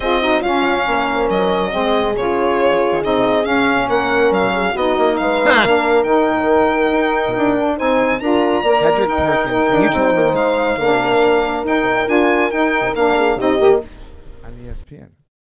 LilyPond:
<<
  \new Staff \with { instrumentName = "violin" } { \time 4/4 \tempo 4 = 139 dis''4 f''2 dis''4~ | dis''4 cis''2 dis''4 | f''4 fis''4 f''4 dis''4 | f''2 g''2~ |
g''2 gis''4 ais''4~ | ais''4 g''2. | f''2. g''4 | gis''4 g''4 f''4 dis''4 | }
  \new Staff \with { instrumentName = "horn" } { \time 4/4 gis'8 fis'8 f'4 ais'2 | gis'1~ | gis'4 ais'4. gis'8 fis'4 | b'4 ais'2.~ |
ais'2 c''4 ais'4 | d''4 dis''4 ais'4 c''4~ | c''4 ais'2.~ | ais'2~ ais'8 gis'8 g'4 | }
  \new Staff \with { instrumentName = "saxophone" } { \time 4/4 f'8 dis'8 cis'2. | c'4 f'2 dis'4 | cis'2. dis'4~ | dis'4 d'4 dis'2~ |
dis'4. d'8 dis'4 f'4 | ais'2 dis'2~ | dis'4 d'2 dis'4 | f'4 dis'4 d'4 dis'8 g'8 | }
  \new Staff \with { instrumentName = "bassoon" } { \time 4/4 c'4 cis'4 ais4 fis4 | gis4 cis2 c'4 | cis'4 ais4 fis4 b8 ais8 | gis4 ais4 dis2 |
dis'4 d'4 c'4 d'4 | ais4 dis'4. d'8 c'8 ais8 | gis4 ais2 dis'4 | d'4 dis'4 ais4 c'8 ais8 | }
>>